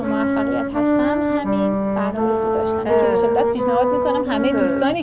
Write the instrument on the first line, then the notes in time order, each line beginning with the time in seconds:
bassoon
0.00 C#4
0.72 D4
1.43 G3
2.15 A3
2.87 A#3
3.56 B3
4.24 C#4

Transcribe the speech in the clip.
و موفقیت هستم همین برنامه ریزی داشتن که به شدت پیشنهاد می‌کنم همه دوستانی